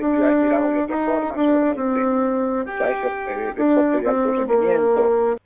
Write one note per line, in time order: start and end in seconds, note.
0.00 0.88 D4
0.88 1.33 D#4
1.35 1.75 D4
1.75 2.65 C4
2.65 3.55 G4
3.57 4.02 D4
4.04 4.47 C4
4.47 5.36 A#3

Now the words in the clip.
Esto ya es mirado de otra forma, seguramente, ya es eh, deporte de alto rendimiento,